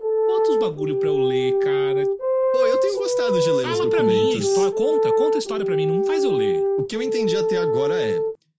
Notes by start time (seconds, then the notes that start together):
0.00 A4
0.76 G4
2.19 C5
2.93 B4
3.67 A4
4.39 G4
4.72 A4
5.45 G4
6.92 A4